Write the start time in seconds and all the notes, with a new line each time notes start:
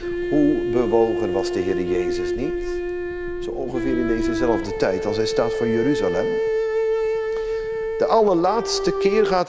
0.00 F4
3.73 E4
4.66 A4
8.44 G4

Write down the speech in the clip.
Hoe bewogen was de Heer Jezus niet? Zo ongeveer in dezezelfde tijd als hij staat van Jeruzalem. De allerlaatste keer gaat